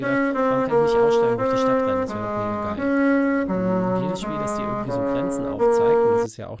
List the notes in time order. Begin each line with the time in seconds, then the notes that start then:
0.01 C#4
0.34 C4
0.69 A#3
1.37 C4
2.07 G#3
2.76 C#4
3.47 F#3
4.21 G#3
4.86 C#3
5.58 A#3